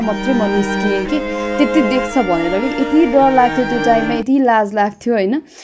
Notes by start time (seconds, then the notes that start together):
0.00 G3 D#4 A#4 G5
1.06 G#3 C5 F5
2.09 A#3 D4 A#4
3.15 D#3 D#4 G5
3.71 D4